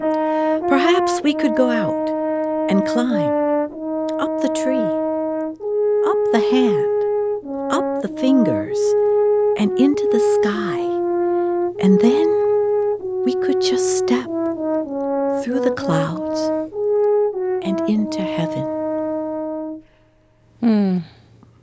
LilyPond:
\new Staff \with { instrumentName = "horn" } { \time 4/4 \tempo 4 = 97 dis'4 f'4 dis'2~ | dis'4 d'4 dis'2~ | dis'4 gis'2. | cis'4 dis'4 gis'4. fis'8 |
gis'4 f'2 gis'4~ | gis'4 fis'2 e'8 dis'8 | cis'4 b8 cis'8 dis'4 gis'4 | fis'8 e'8 dis'2. | }